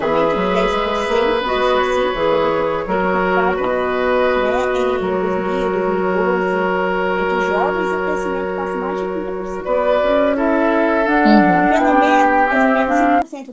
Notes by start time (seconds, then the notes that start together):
0.00 E3 G#4 B4 E5
0.35 F#3
0.71 G#3
1.08 A#3
1.42 B3 F#4 D#5
1.78 C#5
2.14 E3 G#4
2.86 F#3 F#4 A#4
3.56 B2 B4 D#5
4.99 F#3 A#4 C#5
9.64 B3 B4 D5
10.01 C#4
10.36 E4 A4 E5
11.04 D4 F#5
11.77 B3 G4 G5
12.50 C4 E5
12.86 D4 F5